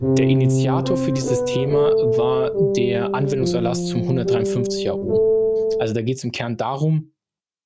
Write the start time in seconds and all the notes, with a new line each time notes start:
0.00 C3
0.83 C4
1.26 B3
1.69 A3
2.53 G3
3.40 F3
4.23 G3
5.08 A3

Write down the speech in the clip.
der Initiator für dieses Thema war der Anwendungserlass zum 153 AO. Also da geht es im Kern darum,